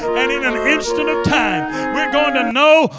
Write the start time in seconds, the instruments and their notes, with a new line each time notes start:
0.00 bassoon A#3, clarinet F4, oboe A#4, flute D#5
0.22 flute C#5
0.41 bassoon A3, clarinet F#4, oboe C5, flute D#5
0.83 bassoon A#3, clarinet F4, oboe A#4, flute C#5
1.27 bassoon D#4, clarinet D#4, flute F#5
1.67 bassoon C4, oboe G#4, flute G#5
2.09 clarinet C#4, bassoon C#4, flute F5
2.34 clarinet D#4